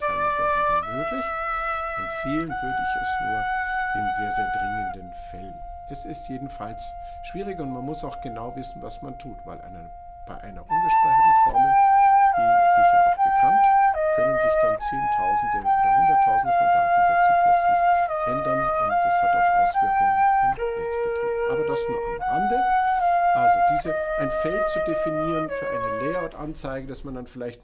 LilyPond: \new Staff \with { instrumentName = "flute" } { \time 4/4 \tempo 4 = 73 d''4 e''2 fis''4~ | fis''2 f''2~ | f''1~ | f''4 a''4 g''4 f''4 |
g''4 dis''4 gis''4 g''4 | f''2 dis''4 f''4 | g''4 ais'2 fis''4 | f''4 dis''2 cis''4 | }